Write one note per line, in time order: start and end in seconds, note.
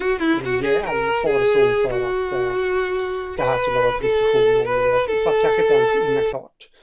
0.00 0.19 F#4
0.19 0.40 E4
0.45 0.62 F#4
0.62 0.83 G#4
0.86 1.26 A#4
1.26 1.89 G#4
1.90 3.37 F#4
3.37 4.00 B4
4.01 4.65 A4
4.65 5.07 B4
5.07 6.33 A4